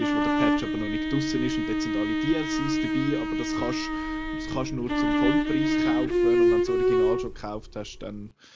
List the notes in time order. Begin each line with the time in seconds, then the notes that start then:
0.00 D4
0.60 D#4
4.88 D4
5.45 D#4
6.09 F4
6.66 F#4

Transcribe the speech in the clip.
ist, wo der Patch aber noch nicht draußen ist und dort sind alle DLCs dabei, aber das kannst du nur zum Vollpreis kaufen. Und wenn du das Original schon gekauft hast, dann